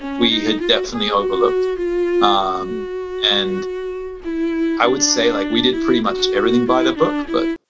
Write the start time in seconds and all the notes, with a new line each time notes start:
0.00 C#4
0.30 D#4
0.60 F4
0.71 F#4
0.93 G#4
1.19 F#4
1.76 F4
2.39 F#4
4.24 E4
4.82 D4
5.72 E4
6.06 F#4
6.67 E4
6.95 D4
7.28 E4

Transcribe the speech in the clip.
we had definitely overlooked, um, Mhm. and I would say like we did pretty much everything by the book, but